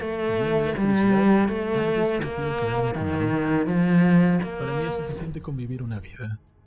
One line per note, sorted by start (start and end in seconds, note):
0.00 0.73 A3
0.77 1.48 G3
1.48 2.22 A3
2.23 2.94 A#3
2.94 3.66 D#3
3.66 4.39 F3
4.43 5.16 A#3